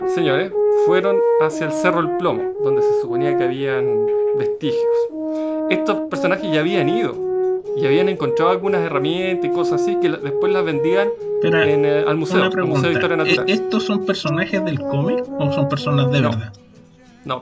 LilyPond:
\new Staff \with { instrumentName = "horn" } { \time 4/4 \tempo 4 = 118 fis'4 gis'4 ais'4 dis'4 | f'8 fis'8 gis'4 f'4 gis'4~ | gis'4 ais'4 dis'2 | cis'8 dis'8 f'4 fis'4 gis'4 |
ais'4 gis'8 fis'8 f'2 | gis'4 ais'4 gis'2 | fis'1 | e'8 dis'8 cis'8 b8 cis'4 b4 | }